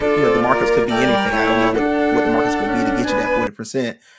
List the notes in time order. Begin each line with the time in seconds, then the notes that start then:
0.00 D4 F4 A4 D5
0.21 C4
0.43 A#3 A#4
0.87 A3 A#4 D5 G5
1.06 G3
1.30 A3 E4 C#5
1.72 D4 A4 F#5
2.65 C#4
3.02 B3 B4 G#5